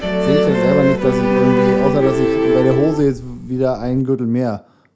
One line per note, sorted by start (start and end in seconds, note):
0.00 0.99 F#3
0.00 1.01 A3
0.00 1.00 A4
0.00 0.50 D5
0.53 0.97 C5
0.97 1.97 G3
0.97 2.00 B3
0.97 3.00 G4
0.97 1.97 B4
1.97 2.97 C3
1.97 3.00 E4
1.97 3.01 A4